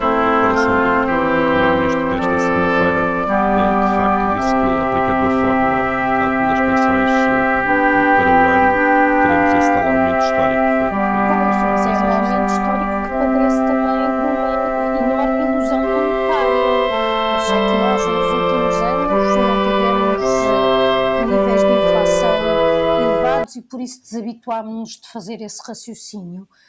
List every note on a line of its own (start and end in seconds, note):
0.00 1.07 A3
0.00 3.28 C4
0.00 0.53 E4
0.00 2.18 C5
0.53 1.06 F4
1.06 2.18 E3
1.06 2.15 G4
2.17 3.26 F3
2.17 3.26 A4
2.17 4.36 D5
3.26 4.35 G3
3.26 4.35 B3
3.26 15.82 G4
4.35 6.55 C3
4.35 7.63 C4
4.35 7.63 E5
6.55 7.65 C4
7.64 9.83 B3
7.64 8.18 D4
7.64 9.27 G5
8.18 8.72 C4
8.73 9.81 D4
9.27 9.82 F5
9.81 10.90 C4
9.81 10.90 E5
10.90 13.07 G3
10.90 13.10 B3
10.90 13.08 D5
13.07 16.34 C4
13.07 15.82 C4
13.07 17.97 E5
15.82 16.88 G4
15.82 19.08 C5
16.37 16.89 B3
16.88 17.44 A3
16.88 19.07 A4
17.46 18.00 G3
17.97 19.08 F3
17.97 20.15 D5
19.08 20.17 G3
19.08 22.37 G4
19.08 20.17 B4
20.17 21.27 C3
20.17 21.26 C5
20.17 21.26 E5
21.26 21.81 G3
21.26 23.44 B4
21.26 22.38 D5
21.81 22.36 F3
22.37 23.44 E3
22.37 23.44 G#4
22.37 23.44 E5